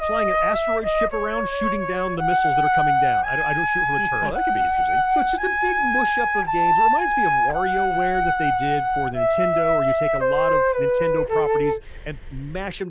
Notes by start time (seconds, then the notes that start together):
0.00 D#5
0.53 E5
0.82 D#5
1.10 C#5
2.17 F#5
3.22 G#5
4.33 F#5
5.37 G#5
6.46 A5
6.97 G#5
7.52 F#5
9.13 E5
10.20 C5
10.73 B4
11.28 A4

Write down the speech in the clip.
flying an asteroid ship around shooting down the missiles that are coming down. I don't, I don't shoot from a turret. Oh, that could be interesting. So it's just a big mush up of games. It reminds me of WarioWare that they did for the Nintendo, where you take a lot of Nintendo properties and mash them